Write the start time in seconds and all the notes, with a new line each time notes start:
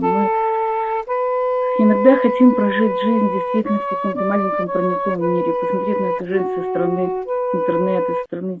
0.01 A4
1.06 B4
3.63 C#5
4.14 D5
4.65 C#5
5.18 B4
6.25 F#4
7.25 B4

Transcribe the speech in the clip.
мы иногда хотим прожить жизнь действительно в каком-то маленьком парниковом мире, посмотреть на эту жизнь со стороны интернета, со стороны